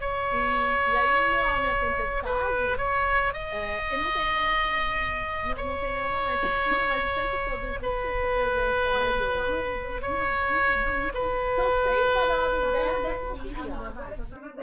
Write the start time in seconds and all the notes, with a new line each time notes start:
0.00 C#5
2.25 B4
2.77 C#5
3.33 D#5
5.57 C#5
7.82 B4
10.01 C#5
11.14 B4